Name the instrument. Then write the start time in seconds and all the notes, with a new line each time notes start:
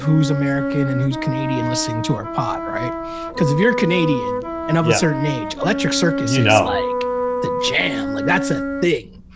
bassoon
0.00 C#4
1.10 D#4
2.22 E4
3.33 B3
4.41 E4
4.99 D#4
5.55 C#4
6.64 B3
7.77 C#4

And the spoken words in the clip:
who's American and who's Canadian listening to our pod, right? Because if you're Canadian and of Yeah. a certain age, Electric Circus You is know. like the jam. Like that's a thing.